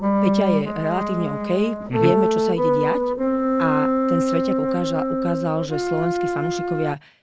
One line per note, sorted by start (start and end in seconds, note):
0.00 0.63 G3
0.63 1.89 G#3
1.91 2.55 A3
2.55 3.16 B3
3.16 5.68 C4
5.68 6.94 F4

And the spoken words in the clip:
Peťa je relatívne OK, mm-hmm. vieme, čo sa ide diať a ten Sveťak ukázal, ukázal, že slovenskí fanúšikovia